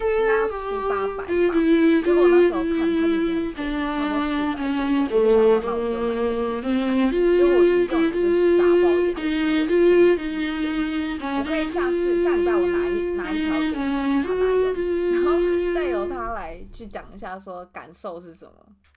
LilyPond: \new Staff \with { instrumentName = "viola" } { \time 4/4 \tempo 4 = 118 a'4 g'4. f'8 e'4 | f'4 e'2 d'4~ | d'4 cis'4 a4 ais4~ | ais4 c'4 f'4. e'8 |
f'2 dis'4 f'4 | dis'2 cis'8 dis'8 f'4~ | f'2 dis'4 cis'4 | fis'4 f'2. | }